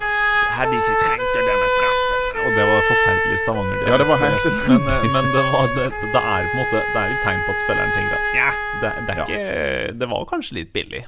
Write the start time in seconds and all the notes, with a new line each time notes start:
0.00 G#4
0.62 A4
1.18 B4
2.34 A4
3.53 B4
4.71 C#5
5.90 G#4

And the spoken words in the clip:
vi hadde ikke trengt å dømme straffe. Og det var forferdelig stavanger Ja, det var helt Men, eh, men det, var, det, det er på en måte Det er et tegn på at spilleren tenker at ja, det, det er Ja. ikke Det var kanskje litt billig.